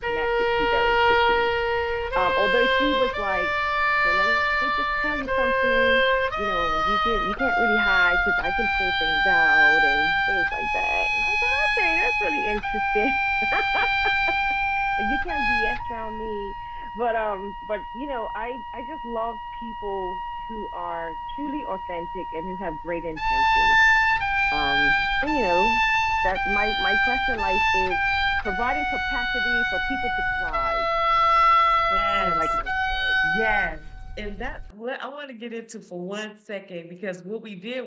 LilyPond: \new Staff \with { instrumentName = "oboe" } { \time 4/4 \tempo 4 = 57 ais'2 c''4 d''4~ | d''4 c''4 dis''4 f''4 | g''2 gis''2 | g''2~ g''8 gis''8 ais''4~ |
ais''1~ | ais''2 a''4 g''4 | a''4 g''4 a''8 g''8 fis''4~ | fis''4 e''2 fis''4 | }